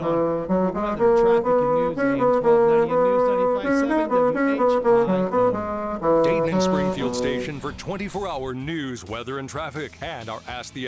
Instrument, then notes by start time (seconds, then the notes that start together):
bassoon
0.00 E3
0.47 F#3
0.73 G#3
0.98 A#3
1.42 B3
1.96 C#4
2.17 B3
2.42 A#3
2.87 B3
3.63 C#4
3.88 D#4
4.08 B3
4.33 C#4
4.56 B3
4.83 A#3
5.06 F#3
5.30 B3
5.52 G#3
6.00 E3
6.51 F#3
6.97 B2